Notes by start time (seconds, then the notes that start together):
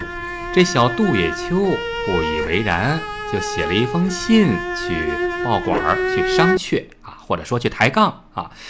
0.00 F4
1.64 A#4
2.47 G#4
4.08 F4
5.78 F#4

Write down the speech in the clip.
这小杜野秋不以为然，就写了一封信去报馆去商榷啊，或者说去抬杠啊，